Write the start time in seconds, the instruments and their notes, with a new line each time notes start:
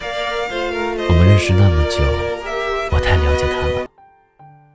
0.00 cello A#3, viola A#4, violin D5 F5
0.49 cello A3, viola F4, violin C5
0.71 violin A#4
0.97 violin C5 D#5
1.43 cello A#3, violin A#4 D5
2.40 viola G4, violin E5
2.88 cello B3, viola F#4, violin B4 D#5